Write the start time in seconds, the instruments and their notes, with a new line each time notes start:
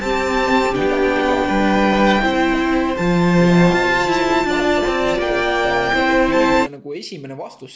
0.00 cello C4, viola C4, violin G4 A5
0.74 cello B3, viola D4, violin G5
1.47 cello G3, violin B4
2.21 cello C4, viola E4, violin C5
2.96 cello F3, viola F4, violin A5
3.71 cello F4
4.08 cello E4
4.44 cello D4, violin D5
4.86 cello C4
5.17 cello A#3, violin G5
5.93 cello C4, viola E4, violin C5
6.31 violin A5